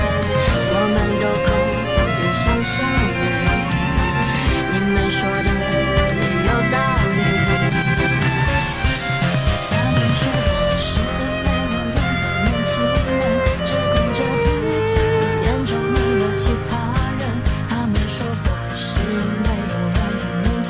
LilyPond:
\new Staff \with { instrumentName = "violin" } { \time 4/4 \tempo 4 = 115 d''8 c''8 d''4 c''4. d''8 | e''4 fis''4 g''4 a''4~ | a''8 g''2~ g''16 d''4 e''16~ | e''4.~ e''16 f''4 g''4 a''16~ |
a''8. g''8 f''8 dis''2 d''16~ | d''8. dis''2~ dis''16 f''4 | d''4 c''4 d''4 ais'4 | a'2 g'2 | }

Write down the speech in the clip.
我们都空有想象力。你们说的也有道理。